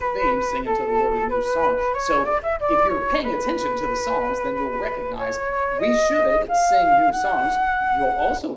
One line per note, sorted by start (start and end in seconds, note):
0.00 0.64 B4
0.65 1.29 A4
1.29 1.94 B4
1.94 2.24 C#5
2.24 2.40 D5
2.43 2.59 E5
2.60 2.89 D5
2.89 3.21 C#5
3.23 5.16 B4
5.18 5.79 C#5
5.79 6.43 D#5
6.48 7.11 F5
7.11 8.40 F#5